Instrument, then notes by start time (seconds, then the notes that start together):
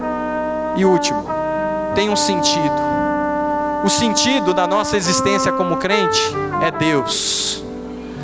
trombone
0.00 D#4
0.82 D4
1.27 D#4
2.09 D4
5.04 C4
5.89 A4
6.32 G4
6.51 F4
6.73 E4